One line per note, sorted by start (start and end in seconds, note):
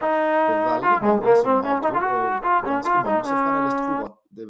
0.01 0.82 D#4
0.82 1.01 F4
1.01 1.21 G#3
1.24 1.44 A#3
1.44 1.63 C4
1.63 1.82 C#4
1.82 1.92 D#4
1.94 2.01 F4
2.01 2.42 F#4
2.43 2.63 F4
2.64 2.84 C#4
2.84 3.05 F4
3.05 3.24 D#4
3.24 4.06 C#4